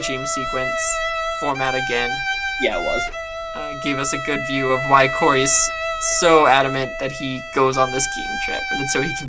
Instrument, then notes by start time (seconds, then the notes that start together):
violin
0.00 E5
1.54 G5
2.71 F5
3.12 E5
7.72 G5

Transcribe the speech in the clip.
dream sequence format again. Yeah, it was. Uh, gave us a good view of why Cory's so adamant that he goes on this skiing trip, and it's so he can